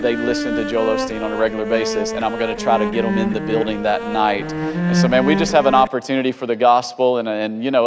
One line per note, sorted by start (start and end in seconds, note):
0.00 0.73 D4
0.73 1.10 C4
1.10 1.47 A#3
1.47 2.21 A3
2.22 2.56 A#3
2.56 2.93 G#3
2.95 3.31 G3
3.32 3.68 D#3
3.68 4.38 A#3
4.38 4.73 D#3
4.73 5.10 F3
5.10 5.46 G3
5.50 5.86 G#3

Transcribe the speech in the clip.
they listen to Joel Osteen on a regular basis, and I'm going to try to get them in the building that night. And so, man, we just have an opportunity for the gospel, and, and you know